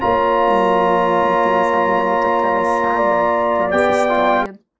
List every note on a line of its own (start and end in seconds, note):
0.00 3.72 A#3
0.00 3.70 F4
0.00 2.95 C#5
0.00 3.71 A#5
2.95 4.43 D5
3.71 4.46 B3
3.71 4.09 G4
3.71 4.45 G5
4.09 4.46 F4